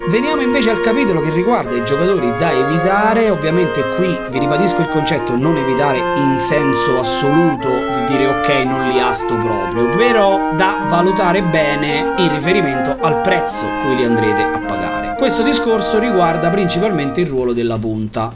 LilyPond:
<<
  \new Staff \with { instrumentName = "flute" } { \time 4/4 \tempo 4 = 111 cis''2. dis''4 | f''2 dis''2 | f''4 g''8 gis''8 ais''4 a''4 | ais''4 g''4 a''8 g''8 f''4 |
g''4 a''4 gis''8 g''4 gis''8 | ais''4 gis''4 g''4 f''4 | g''4 gis''4 g''4 f''4~ | f''4 dis''2. | }
  \new Staff \with { instrumentName = "oboe" } { \time 4/4 ais'2. c''4 | cis''2 c''2 | ais'2 c''2 | d''4 c''4 e''4 d''4 |
c''8 ais'8 a'8 c''8 d''4 ais'4~ | ais'8 cis''8 c''4 ais'4 gis'4 | ais'4 c''4 g'4 c''4 | ais'8 f'8 g'2. | }
  \new Staff \with { instrumentName = "clarinet" } { \time 4/4 f'2. gis'4~ | gis'1 | f'4 dis'8 f'8 g'4 f'4~ | f'4. e'8 a'2 |
g'4 f'2 dis'4~ | dis'2 cis'8 dis'8 f'8 c'8 | ais4 dis'2. | d'4 ais2. | }
  \new Staff \with { instrumentName = "bassoon" } { \time 4/4 ais2. gis4 | cis8 dis8 f8 g8 gis8 ais8 c'4 | d'4 dis'4 e4 f4 | ais4 c'4 cis'4 d'4 |
e'4 f'4 ais4 dis'4 | g4 gis4 ais8 c'8 cis'8 c'8 | ais8 dis8 gis4 ais4 gis4 | ais4 dis2. | }
>>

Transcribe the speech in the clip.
Veniamo invece al capitolo che riguarda i giocatori da evitare, ovviamente qui vi ribadisco il concetto non evitare in senso assoluto di dire ok non li asto proprio, però da valutare bene in riferimento al prezzo cui li andrete a pagare. Questo discorso riguarda principalmente il ruolo della punta.